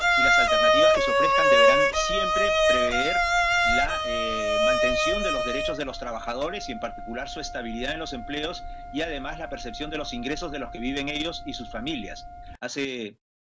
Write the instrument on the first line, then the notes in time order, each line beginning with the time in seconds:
violin
0.00 F5
0.48 D#5
0.95 C#5
1.93 D#5
2.91 F5
3.88 D#5
5.77 F5